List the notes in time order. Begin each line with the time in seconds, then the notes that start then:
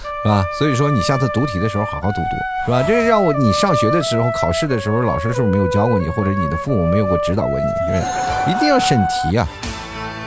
0.03 D5
2.01 F#5
2.68 E5
3.33 D5
4.00 E5
4.68 C#5
5.33 B4
5.99 C#5
6.67 D5
7.37 E5
8.00 F#5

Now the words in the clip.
是吧？所以说你下次读题的时候好好读读，是吧？这是让我你上学的时候考试的时候，老师是不是没有教过你，或者你的父母没有过指导过你？是不是？一定要审题啊！